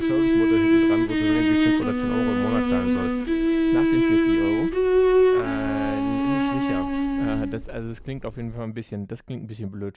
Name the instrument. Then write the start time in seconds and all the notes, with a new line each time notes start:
viola
0.00 E4
1.09 D#4
1.81 B3
3.27 E4
4.72 F#4
5.42 C#4